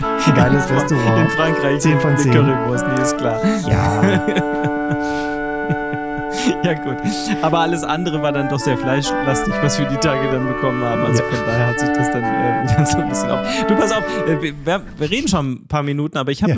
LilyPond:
<<
  \new Staff \with { instrumentName = "flute" } { \time 4/4 \tempo 4 = 133 a'4. b'8 cis''4 b'4~ | b'4 a'4 d''4 e''4 | fis''1~ | fis''1~ |
fis''2~ fis''8 g''8 a''8 g''16 a''16 | g''8 fis''8 e''2 d''4~ | d''2 fis''4 g''4 | fis''4 e''2 d''4 | }
  \new Staff \with { instrumentName = "oboe" } { \time 4/4 e'4 fis'8 gis'8 a'2 | gis'4 e'4 fis'4 a'4~ | a'1~ | a'1~ |
a'1 | d''2 cis''4 a'4~ | a'1~ | a'4 b'4 a'2 | }
  \new Staff \with { instrumentName = "clarinet" } { \time 4/4 cis'4. d'8 e'4 fis'4 | e'8 d'8 cis'4 d'4. cis'8 | d'1~ | d'1~ |
d'2. e'4 | d'4 b'4 a'8 g'8 fis'4~ | fis'2 d'4 e'4 | d'4. cis'16 b16 cis'4 fis'4 | }
  \new Staff \with { instrumentName = "bassoon" } { \time 4/4 a8 gis8 fis4 cis4 d4 | e4 a,4 fis8 d8 a4 | d1~ | d1~ |
d2 d'4 cis'4 | b8 a8 g4 a4 d4~ | d2 d'4 cis'4 | d'4 g4 a4 d4 | }
>>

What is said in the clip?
Ein geiles In Restaurant. In Frankreich 10 eine- von eine 10. Currywurst, nee, ist klar. Ja, Ja, gut. Aber alles andere war dann doch sehr fleischlastig, was wir die Tage dann bekommen haben. Also Ja. von daher hat sich das dann äh, wieder so ein bisschen auf. Du, pass auf, äh, wir, wir reden schon ein paar Minuten, aber ich habe Ja.